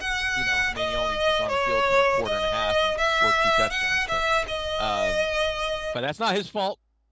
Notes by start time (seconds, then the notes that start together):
0.00 F#5
0.76 D#5
1.48 C#5
2.25 D#5
2.97 E5
3.70 F#5
4.08 E5
4.47 D#5